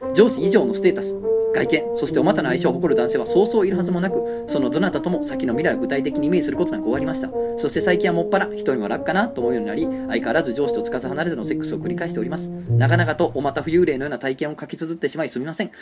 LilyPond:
\new Staff \with { instrumentName = "tuba" } { \time 4/4 \tempo 4 = 147 c'4 g2 a4 | ais4 dis4 f4 a4 | ais4 f4 ais4 d'4 | dis'8 d'8 c'8 ais8 c'4 d'4 |
dis'4 c'4 ais4 gis4~ | gis2 cis'4 ais4 | c'4 cis'4 ais4 fis4 | dis4 f2 ais,4 | }